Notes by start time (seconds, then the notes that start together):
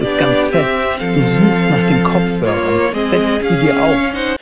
0.00 B3 D4 G4 D5
0.51 C4 E5
0.98 F3 A4 F5
2.43 A#3 F4 C#5
2.92 G#3 C4 G#4 D#5
3.40 C#4 F5
3.87 C#5
4.12 D#4 C5 F#5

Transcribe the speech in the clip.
es ganz fest. Du suchst nach den Kopfhörern, setzt sie dir auf,